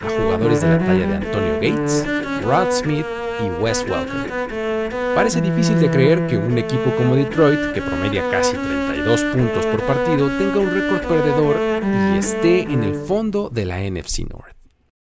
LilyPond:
\new Staff \with { instrumentName = "cello" } { \time 4/4 \tempo 4 = 147 a4 d8 e8 fis8 g8 a4 | d4 d'8 cis'8 b4 ais4~ | ais4 b8 c'8 cis'8 b8 a4 | b4 e2. |
a2 d'4 cis'4 | b4 cis'4 d'4 a4 | b4 cis'4 d'4 b4 | a4 g4 a4 d4 | }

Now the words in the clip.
a jugadores de la talla de Antonio Gates, Rod Smith y Wes Welker. Parece difícil de creer que un equipo como Detroit, que promedia casi 32 puntos por partido, tenga un récord perdedor y esté en el fondo de la NFC North.